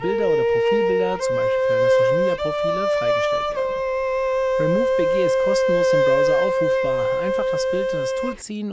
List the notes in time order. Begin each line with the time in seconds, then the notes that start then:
0.00 A#4
1.19 C5
2.37 D5
3.55 C5